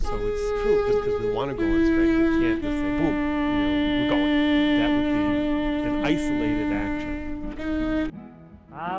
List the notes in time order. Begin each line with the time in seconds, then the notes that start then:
0.04 G#4
1.58 E4
2.61 D4
7.57 D#4